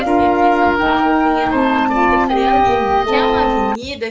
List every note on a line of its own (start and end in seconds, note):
0.00 0.79 D4
0.00 0.77 F4
0.00 1.51 A#4
0.00 0.75 F5
0.77 1.90 D#4
0.77 1.53 D#4
0.77 1.53 G5
1.51 2.66 C4
1.51 1.88 C5
1.51 2.29 A5
1.89 2.29 F4
1.89 2.26 D5
2.29 3.05 G4
2.29 3.75 D#5
2.29 3.04 G5
2.66 3.03 A#3
3.03 3.75 A3
3.03 3.75 C4
3.03 3.75 A5